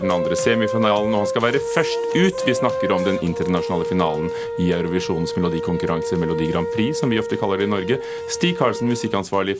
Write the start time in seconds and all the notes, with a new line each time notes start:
0.00 C5
1.43 A#4
2.31 C5
3.24 A#4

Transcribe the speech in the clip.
den andre semifinalen, og han skal være først ut. Vi snakker om den internasjonale finalen i Eurovisjonens melodikonkurranse Melodi Grand Prix, som vi ofte kaller det i Norge. Stig Karlsen, musikkansvarlig